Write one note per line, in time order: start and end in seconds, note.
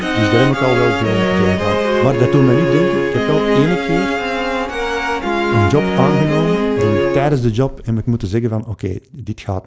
0.00 0.53 C4
0.00 0.52 D#4
0.00 0.52 D#5
0.00 0.52 F#5
0.52 1.05 C#4
0.52 1.02 G#4
0.52 1.58 C#5
0.52 1.03 F5
1.02 1.57 F#3
1.02 1.55 A#4
1.02 2.08 D#5
1.57 2.07 G#3
1.57 1.84 G#4
1.57 2.10 C5
1.84 2.10 F#4
2.07 3.12 C#3
2.07 3.13 F4
2.07 4.70 G#4
2.07 3.14 C#5
3.13 3.67 G#3
3.13 3.65 C4
3.13 3.65 D#5
3.65 6.26 C#4
3.65 4.19 C#4
3.65 4.68 F5
4.19 4.69 C4
4.68 5.21 A#3
4.68 5.23 A#4
4.68 5.21 F#5
5.22 5.72 G#3
5.22 5.75 F4
5.22 5.73 F5
5.72 6.24 F#3
5.72 6.27 A#4
5.72 6.77 D#5
6.26 6.77 G#3
6.26 6.78 C4
6.26 7.33 G#4
6.77 7.30 C#3
6.77 7.33 F4
6.77 7.29 C#5